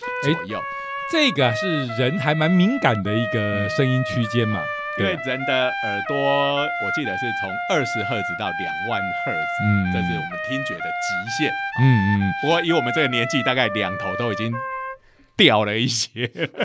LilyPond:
\new Staff \with { instrumentName = "trumpet" } { \time 4/4 \tempo 4 = 128 b'4 cis''2 dis''4 | e''2~ e''8 dis''4.~ | dis''4 d''2 e''8 f''8 | g''4 dis''4 f''4 g''4 |
f''2 g''4 f''4~ | f''4 g''4 dis''4 f''4 | g''4 a''4 g''4 f''4 | e''4 d''2 c''4 | }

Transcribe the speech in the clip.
哎左右，这个是人还蛮敏感的一个嗯。声音区间嘛，因为人的耳朵我记得是从二十赫兹到两万赫兹，嗯，这是我们听觉的极限。啊嗯嗯。不过以我们这个年纪，大概两头都已经掉了一些。